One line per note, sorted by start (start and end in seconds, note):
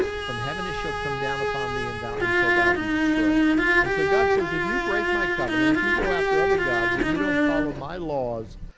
0.00 2.20 G#4
2.21 2.75 F4
2.75 3.58 D#4
3.58 3.85 F4
3.85 4.39 G4
4.39 5.48 F4
5.48 5.74 D#4
5.74 6.02 F4
6.05 6.58 G4
6.58 6.99 F4
7.02 7.15 D#4
7.15 7.70 D4